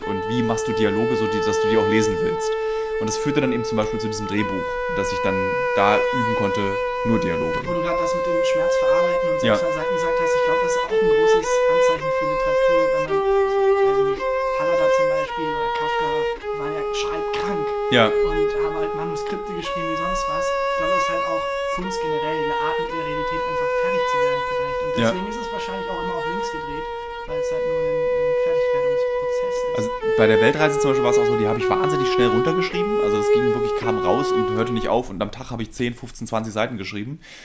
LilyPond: \new Staff \with { instrumentName = "violin" } { \time 4/4 \tempo 4 = 55 a'1 | b'2. c''4~ | c''4 b'4 a'8 b'8 c''4 | g'4 c''4 ais'4 gis'4~ |
gis'2 cis''2 | ais'4 b'2 ais'4~ | ais'4 b'2~ b'8 a'8 | gis'4 fis'4 gis'4 fis'4 | }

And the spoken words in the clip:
Und wie machst du Dialoge, so die, dass du die auch lesen willst? Und das führte dann eben zum Beispiel zu diesem Drehbuch, dass ich dann da üben konnte, Nur Dialoge. Wo du gerade das mit dem Schmerz verarbeiten und Ja. Selbstverseiten gesagt hast, ich glaube, das ist auch ein großes Anzeichen für Literatur, wenn man, weiß ich nicht, Fallada zum Beispiel oder Kafka, die waren ja schreibkrank Ja. und haben halt Manuskripte geschrieben wie sonst was. Ich glaube, das ist halt auch Kunst generell, eine Art mit der Realität einfach fertig zu werden vielleicht. Und Ja. deswegen ist es wahrscheinlich auch immer auf links gedreht, weil es halt nur ein, ein Fertigwerdungsprozess ist. Also bei der Weltreise zum Beispiel war es auch so, die habe ich wahnsinnig schnell runtergeschrieben. Also das ging wirklich, kam raus und hörte nicht auf. Und am Tag habe ich 10, 15, 20 Seiten geschrieben.